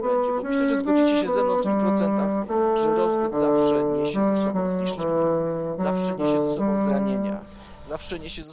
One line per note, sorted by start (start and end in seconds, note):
0.00 0.41 B3
0.41 0.83 C#4
0.85 1.25 D4
1.25 1.63 B3
1.63 2.45 G3
2.47 3.30 A3
3.30 4.12 D3
4.13 4.52 G3
4.52 4.94 F#3
4.96 5.77 E3
5.77 6.16 F#3
6.16 6.57 D3
6.57 7.39 G3